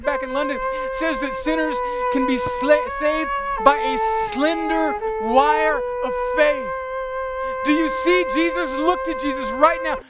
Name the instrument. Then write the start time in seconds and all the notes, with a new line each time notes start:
flute
0.03 C5
1.44 B4
2.85 C#5
3.57 A4
4.27 G#4
5.00 A4
5.71 B4
6.43 C5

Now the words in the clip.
back in London, says that sinners can be sla- saved by a slender wire of faith. Do you see Jesus? Look to Jesus right now.